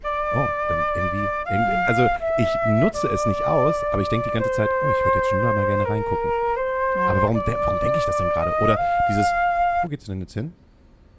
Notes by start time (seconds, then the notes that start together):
0.03 D5
1.45 F5
2.19 E5
2.93 D5
4.39 C5
5.84 A#4
6.56 C5
7.33 D5
8.40 D#5
8.76 F5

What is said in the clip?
Oh, ähm, irgendwie, irgendwie, also ich nutze es nicht aus, aber ich denke die ganze Zeit, oh, ich würde jetzt schon mal gerne reingucken. Aber warum, de warum denke ich das denn gerade? Oder dieses, wo geht's denn jetzt hin?